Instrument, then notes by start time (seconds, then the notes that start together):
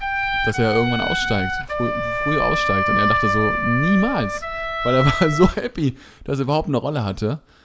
oboe
0.00 G5
0.53 F#5
1.68 D5
4.41 E5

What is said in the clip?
dass er irgendwann aussteigt, früh, früh aussteigt. Und er dachte so, niemals. Weil er war so happy, dass er überhaupt eine Rolle hatte.